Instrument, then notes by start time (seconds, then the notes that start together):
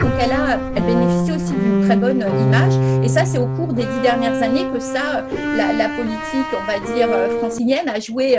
double bass
0.02 C4
0.76 F3
1.53 G3
2.28 C3
3.80 C4
5.35 D4
6.06 D#4
6.84 A#3